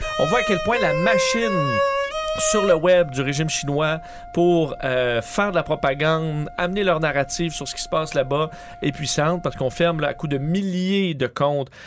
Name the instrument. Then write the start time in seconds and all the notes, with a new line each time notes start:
violin
0.01 D#5
0.73 C5
1.40 C#5
2.10 D#5
2.81 F5